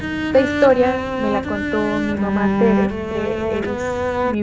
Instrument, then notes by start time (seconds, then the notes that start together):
cello
0.00 D#4
0.35 D4
0.70 C4
1.43 D4
2.18 G3
2.89 A3
3.65 B3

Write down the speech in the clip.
Esta historia me la contó mi mamá Tere, que es mi